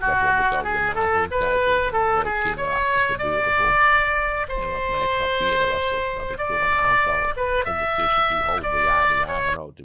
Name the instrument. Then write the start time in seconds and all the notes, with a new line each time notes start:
oboe
0.00 F#4
0.63 G#4
0.94 A4
1.30 B4
1.92 A4
2.24 G#4
2.56 C#5
3.18 D5
4.48 C5
6.37 D5
7.36 B4
7.65 E5
8.63 D5
9.27 C#5